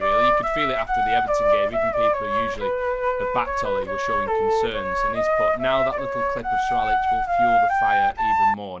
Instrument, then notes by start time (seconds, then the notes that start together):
flute
0.00 D5
0.42 E5
0.86 F#5
1.27 D5
1.72 E5
1.92 D5
2.13 C#5
2.59 B4
3.45 C#5
3.63 B4
3.86 C#5
4.26 A4
4.72 C#5
5.14 D#5
5.58 E5
5.91 D5
5.97 C#5
6.42 F#5
7.26 F5
7.69 G5
8.17 A5